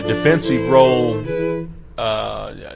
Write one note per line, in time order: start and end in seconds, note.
0.00 0.43 F3
0.00 0.42 D4
0.00 0.22 A4
0.00 0.41 D5
0.23 0.40 G#4
0.40 0.85 E3
0.40 0.82 E4
0.40 1.21 A4
0.40 1.24 C5
0.82 1.24 D#3
0.82 1.03 F#4
1.05 1.23 A3
1.23 1.65 E3
1.23 1.64 E4
1.23 1.65 G#4
1.23 1.65 B4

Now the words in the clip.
defensive role, uh,